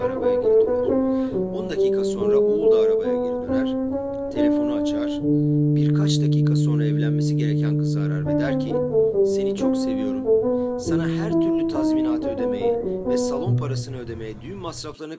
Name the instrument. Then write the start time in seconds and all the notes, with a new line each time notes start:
tuba
0.00 C4
0.22 B3
0.42 A3
0.66 B3
0.88 C4
1.32 F#3
1.75 G3
2.19 G#3
2.60 A3
3.03 B3
3.48 C4
3.90 C#4
4.36 D4
5.20 D3
8.25 D4
8.46 C4
8.70 B3
8.90 A3
9.13 G3
9.59 C4
10.24 A3
10.42 B3
10.86 E3
11.29 E4
11.74 D#4
12.22 C#4
12.37 B3
12.60 A#3
12.83 F#3
13.04 B3
13.45 B2